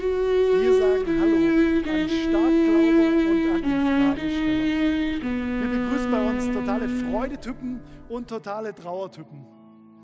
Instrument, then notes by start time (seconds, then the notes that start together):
viola
0.00 F#4
1.06 E4
1.85 D#4
2.08 E4
3.63 C#4
4.17 D#4
5.22 B3